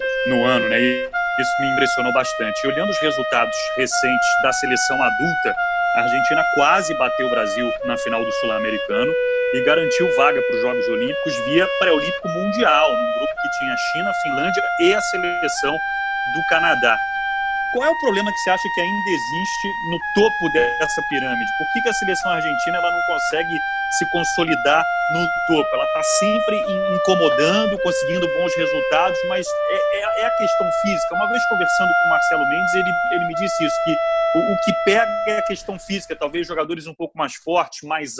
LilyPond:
\new Staff \with { instrumentName = "clarinet" } { \time 4/4 \tempo 4 = 54 c''4 f''4 dis''4. f''8 | fis''4 f''4 dis''4 cis''4 | b'2 cis''4 dis''4 | f''2 g''2 |
ais''2 gis''4 g''4 | f''4 g''4 f''4 dis''4 | d''4 c''4. d''8 e''4 | f''2 e''2 | }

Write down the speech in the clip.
no ano. Né? E isso me impressionou bastante. E olhando os resultados recentes da seleção adulta, a Argentina quase bateu o Brasil na final do Sul-Americano e garantiu vaga para os Jogos Olímpicos via pré-olímpico mundial, num grupo que tinha China, Finlândia e a seleção do Canadá. Qual é o problema que você acha que ainda existe no topo dessa pirâmide? Por que, a seleção argentina ela não consegue se consolidar no topo? Ela está sempre incomodando, conseguindo bons resultados, mas é, é, é, a questão física. Uma vez conversando com o Marcelo Mendes, ele, ele me disse isso, que o, o, que pega é a questão física, talvez jogadores um pouco mais fortes, mais